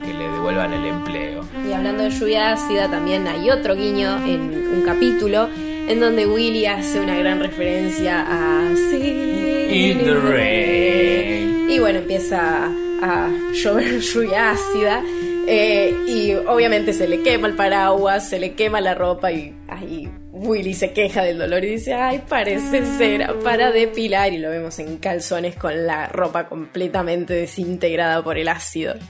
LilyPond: \new Staff \with { instrumentName = "viola" } { \time 4/4 \tempo 4 = 80 d'2 c'4 d'4~ | d'4 c'4 f'4 dis'4~ | dis'4 d'4 dis'4 f'4 | dis'4 c'4 f'4 e'4 |
f'2. g'4 | f'2 e'2 | d'1~ | d'2 cis'4 a4 | }